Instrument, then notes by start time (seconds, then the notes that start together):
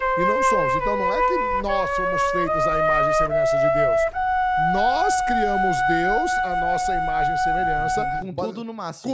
flute
0.00 C5
0.80 B4
1.67 C#5
2.45 D#5
3.28 E5
4.12 F#5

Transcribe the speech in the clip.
e não somos. Então, não é que nós somos feitos à imagem e semelhança de Deus. Nós criamos Deus, a nossa imagem e semelhança. Com para- tudo no máximo.